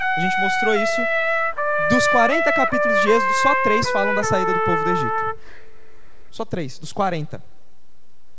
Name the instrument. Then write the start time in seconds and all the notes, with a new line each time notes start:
trumpet
0.00 F#5
0.75 E5
1.57 D5
2.30 E5
2.71 D5
3.07 C5
3.84 B4
4.22 A4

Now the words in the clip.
a gente mostrou isso dos 40 capítulos de Êxodo, só três falam da saída do povo do Egito. Só três, dos 40.